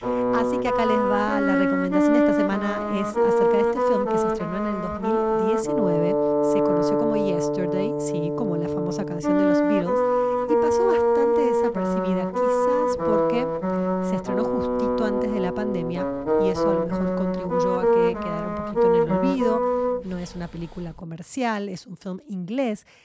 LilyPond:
\new Staff \with { instrumentName = "bassoon" } { \time 4/4 \tempo 4 = 96 b,4 b4 cis'4 d'4 | gis4 ais4 b8 a8 gis4 | a4 d2.~ | d2~ d8. d'4 b16~ |
b8. ais2 fis4 b16~ | b8. e4 fis4 b,4~ b,16~ | b,4. cis8 dis8 e8 fis4 | b8 ais8 gis4 ais8 fis8 b4 | }